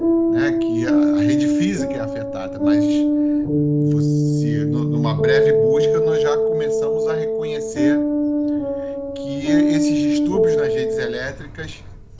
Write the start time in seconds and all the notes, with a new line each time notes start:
0.00 E4
0.85 D4
1.77 C#4
2.58 D4
3.45 D3
5.18 A3
7.75 D4
8.58 C#4
9.44 D4
10.33 A3